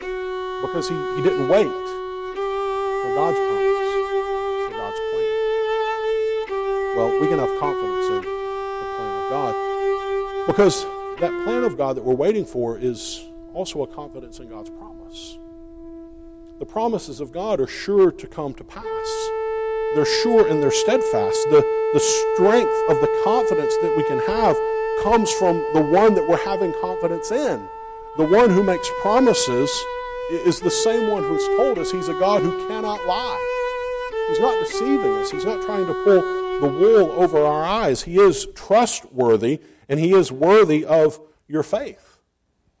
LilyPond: \new Staff \with { instrumentName = "violin" } { \time 4/4 \tempo 4 = 51 fis'2 g'2 | a'4. g'4 fis'8 g'4~ | g'4. f'8 e'2~ | e'1 |
a'1~ | a'1 | b'2 a'8 g'8 fis'4 | b'4 a'8 g'8 fis'2 | }